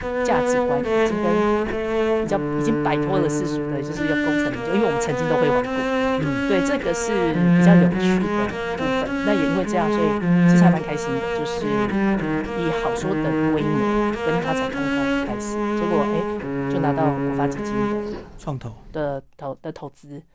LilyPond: \new Staff \with { instrumentName = "cello" } { \time 4/4 \tempo 4 = 106 b4. a8 gis4 a4 | d2. d'4 | ais4 b4 c'4 cis'4 | ais4 f4 fis8 gis8 ais8 c'8 |
cis'4 gis4 f4 ais4~ | ais8 gis8 g8 dis8 ais4 dis4 | gis4 ais8 c'8 cis'4 gis4~ | gis4 cis2 gis4 | }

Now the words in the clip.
价值观，已经跟。比较已经摆脱了世俗的，就是要功成名就，因为我们曾经都辉煌过。嗯，对，这个是比较有趣的部分。那也因为这样，所以其实还蛮开心的。就是以好说的规模，跟他才刚刚开始，结果哎，就拿到国发基金的创投的投的投资。